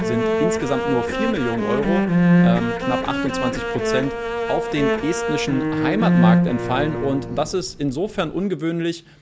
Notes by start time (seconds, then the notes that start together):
0.00 A3
0.60 A#3
1.11 C4
1.36 A#3
1.58 G#3
1.84 G3
2.08 F3
2.58 A#3
2.80 C4
3.06 C#4
3.29 C4
3.55 A#3
3.79 A3
4.03 A#3
4.75 A3
4.98 A#3
5.49 D#3
6.00 F3
6.47 A#2